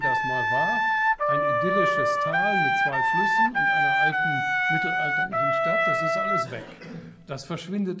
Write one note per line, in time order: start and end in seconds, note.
0.00 1.18 A5
1.19 2.32 D5
2.32 2.91 G5
2.92 3.51 A5
3.53 4.12 G5
4.12 5.29 F#5
5.31 6.49 E5